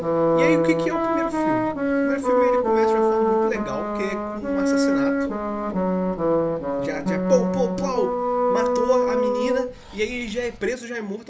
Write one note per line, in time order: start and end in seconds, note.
0.00 0.88 E3
0.89 1.31 E4
1.31 1.75 D#4
1.75 2.19 C#4
2.22 2.62 B3
2.62 3.51 A3
3.53 4.40 G#3
4.40 5.29 C#4
5.29 5.73 G#3
5.73 6.16 F#3
6.16 6.59 E3
6.59 7.03 C#3
7.04 7.92 F#3
7.93 9.69 B3